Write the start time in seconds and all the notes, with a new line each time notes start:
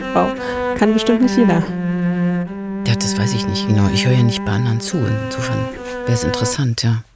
0.00 C4
0.37 B3
0.80 A3
1.20 G3
1.66 F3
2.46 G3
4.90 C4
5.76 B3